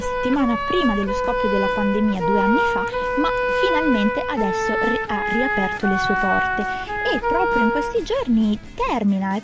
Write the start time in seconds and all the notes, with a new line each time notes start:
0.00 B4
0.36 C#5
1.06 B4
2.19 A#4
2.91 B4
4.35 A4
5.07 G#4
5.81 F#4
6.86 G#4
7.22 A#4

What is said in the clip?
settimana prima dello scoppio della pandemia due anni fa, ma finalmente adesso ri- ha riaperto le sue porte. E proprio in questi giorni termina,